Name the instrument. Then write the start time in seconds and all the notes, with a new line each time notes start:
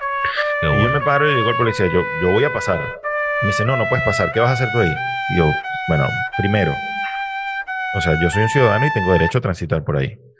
trumpet
0.00 C#5
0.36 D5
1.00 C#5
1.65 B4
3.03 D5
3.66 E5
4.33 F#5
4.95 G5
5.63 F#5
6.32 G5
7.66 F#5
8.32 A5